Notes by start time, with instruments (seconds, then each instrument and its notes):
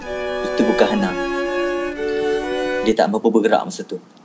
0.00 cello B3, viola F#4, violin D5 G#5
0.95 cello C#4, viola F4, violin C#5
1.45 cello D4
1.95 viola F#4, violin A4 F#5
2.43 violin B4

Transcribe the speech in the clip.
Itu bukan Hana. Dia tak apa bergerak masa tu.